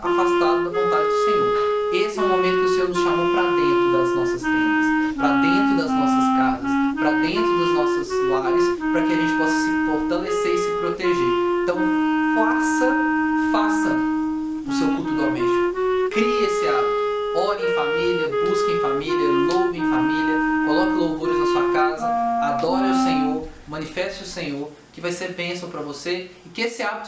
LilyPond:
\new Staff \with { instrumentName = "clarinet" } { \time 4/4 \tempo 4 = 82 f'4 gis'2 fis'4 | f'2 dis'4 cis'4 | c'4 cis'8 dis'8 f'4 fis'8 f'8 | dis'2 gis'4 f'4 |
dis'1 | cis'8 dis'8 f'8 fis'8 gis'2 | ais'4 gis'4 f'4 dis'4~ | dis'4 f'4 ais4 c'4 | }